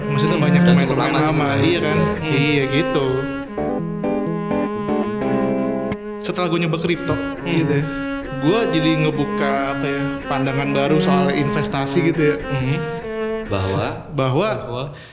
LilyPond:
\new Staff \with { instrumentName = "cello" } { \time 4/4 \tempo 4 = 138 gis4 f4 dis4 cis4 | gis4 ais4 c'4 cis'4 | gis1~ | gis1 |
cis'4 cis4 cis'4 c'4~ | c'4 gis4 cis'4. c'8 | ais8 gis8 fis4 gis4 cis4 | cis'8 c'8 ais4 a4 ais4 | }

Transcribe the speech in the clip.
Maksudnya banyak udah cukup pemain-pemain lama sih lama, iya kan? Iya gitu. Setelah gue nyoba kripto gitu ya, gue jadi ngebuka apa ya pandangan baru soal investasi gitu ya. Hmm. Bahwa Bahwa Wah.